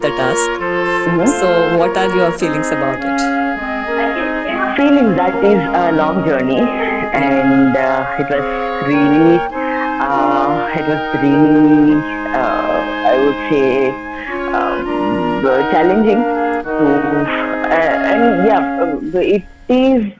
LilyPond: <<
  \new Staff \with { instrumentName = "flute" } { \time 4/4 \tempo 4 = 101 cis''4 c''4 f''4 cis''4 | dis''4 f''4 dis''2 | f''2 dis''2 | f''2. g''4 |
gis''4 f''4 g''2 | gis''1~ | gis''4 ais''4 fis''4 f''4 | dis''2 f''2 | }
  \new Staff \with { instrumentName = "oboe" } { \time 4/4 ais'4 a'4 c''4 ais'4 | gis'1~ | gis'4 ais'2 gis'4~ | gis'2 cis''2 |
c''4 ais'2. | c''1 | cis''8 b'8 ais'2~ ais'8 gis'8 | fis'4 gis'2. | }
  \new Staff \with { instrumentName = "clarinet" } { \time 4/4 f'1 | dis'4 cis'4 c'8 cis'8 dis'8 c'8 | cis'2. c'4 | cis'2 gis'4 ais'4 |
dis'4 f'4 dis'2~ | dis'1 | f'2 dis'4 d'4 | dis'2 cis'2 | }
  \new Staff \with { instrumentName = "bassoon" } { \time 4/4 ais4 f4 a4 ais4 | c'4 cis'4 gis8 ais8 c'8 gis8 | cis'8 c'8 ais8 gis8 fis4 gis4 | cis4 cis'4 c'4 ais4 |
c'4 d'4 dis'4 dis4 | gis1 | cis'4 d'4 dis'4 ais4 | dis4 c'4 cis'2 | }
>>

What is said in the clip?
the task. Mhm. So, what are your feelings about it? feelings that is a long journey and uh, it was really uh, it was really uh, i would say um, challenging to uh, and yeah um, it is